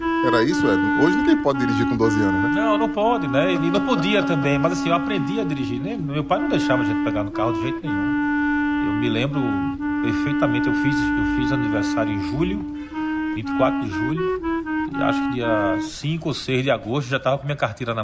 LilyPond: \new Staff \with { instrumentName = "clarinet" } { \time 4/4 \tempo 4 = 121 e'4 d'2 cis'4 | d'2 cis'2~ | cis'1~ | cis'8. d'2 e'4 d'16~ |
d'2~ d'8. cis'4 d'16~ | d'1~ | d'2 dis'4 cis'4 | dis'8 fis'8 e'8 dis'8 cis'4 dis'4 | }